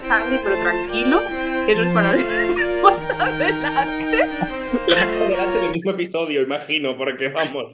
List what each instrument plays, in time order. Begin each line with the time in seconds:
0.00 cello C4, viola E4, violin C5 G5
0.20 cello A#3
0.41 cello A3, viola F4, violin A5
0.85 cello A#3, violin D5 G5
1.28 cello C4, viola E4, violin C5
1.72 cello F3, viola F4, violin A5
1.93 viola E4, violin G5
2.13 cello A3, viola F4, violin F5
2.55 cello A#3, violin A#4 D5
2.97 cello D#3, viola D#4, violin G5
3.83 cello D#4
4.30 cello D4
4.48 cello C4, violin C5
4.67 cello A#3
4.90 cello A3, viola F4, violin F5
5.13 violin D#5
5.31 cello A#3, violin A#4 C#5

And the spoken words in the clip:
Sandy, pero tranquilo, eso es para más adelante. más adelante en el mismo episodio, imagino, porque vamos.